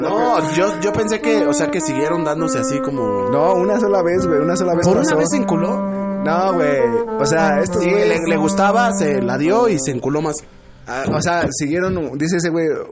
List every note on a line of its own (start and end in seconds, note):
0.00 1.18 D#4
1.21 1.77 D4
1.77 2.36 D#4
2.36 2.93 C4
2.93 4.10 B3
4.14 4.70 C4
4.70 5.29 F3
5.29 6.46 G3
6.47 6.76 C4
6.77 7.05 A#3
7.05 7.34 A3
7.36 7.66 G3
7.67 8.24 F3
8.24 9.41 G3
9.41 10.00 C3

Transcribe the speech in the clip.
No, yo, yo pensé que, o sea, que siguieron dándose así como... No, una sola vez, güey, una sola vez ¿Por pasó. una vez se enculó? No, güey. O sea, estos Sí, le gustaba, se la dio y se enculó más. Ah, o sea, siguieron, dice ese güey,